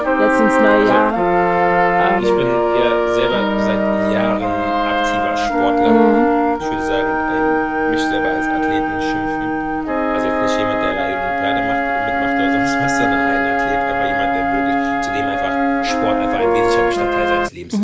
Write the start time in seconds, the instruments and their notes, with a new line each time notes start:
0.00 bassoon C4, clarinet D#4, oboe G4, flute C5
1.10 bassoon F3, clarinet F4, oboe A4, flute F5
2.21 bassoon A#3, oboe A#4, flute D5
3.31 bassoon G3, clarinet D#4, flute D#5
4.38 bassoon G#3, oboe C5, flute F5
5.49 bassoon A#3, clarinet D4, oboe A#4
6.58 bassoon D#3, clarinet D#4, flute G5
9.84 bassoon C4, oboe G#4, flute D#5
10.95 clarinet C#4, bassoon C#4, flute F5
13.13 bassoon C#3
15.30 bassoon C#4
15.85 bassoon C4, clarinet D#4
16.37 bassoon A#3, clarinet F4, oboe C#5
16.95 bassoon G#3, oboe C5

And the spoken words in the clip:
Jetzt ins neue also, Jahr. Ähm, ich bin ja selber seit Jahren aktiver Sportler. Mhm. Ich würde sagen, ein, mich selber als Athleten schimpfen. Also jetzt nicht jemand, der bei Olympiade macht, mitmacht oder sonst was, sondern ein Athlet, einfach jemand, der wirklich, zu dem einfach Sport einfach ein wesentlicher Bestandteil seines Lebens mhm.